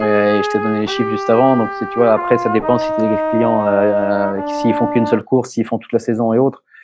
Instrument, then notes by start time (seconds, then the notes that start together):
trombone
0.00 G#4
0.86 G4
2.15 F4
2.62 D#4
4.35 D4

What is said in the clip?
Et, je t'ai donné les chiffres juste avant. Donc tu vois, après ça dépend si c'est des clients, euh, euh, s'ils font qu'une seule course, s'ils font toute la saison et autres.